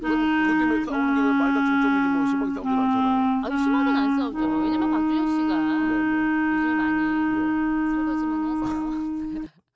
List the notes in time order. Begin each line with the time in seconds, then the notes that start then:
0.00 D#4
0.88 C#4
2.61 C4
3.45 C#4
4.30 D#4